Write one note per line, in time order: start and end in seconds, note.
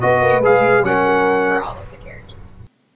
0.00 0.21 B3
0.00 0.41 F#4
0.00 0.84 B4
0.00 0.40 D#5
0.21 0.41 A#3
0.41 0.81 G#3
0.41 0.83 G#4
0.41 0.84 F5
0.81 1.61 F#3
0.81 1.64 C#4
0.81 1.67 A#4
0.81 1.65 F#5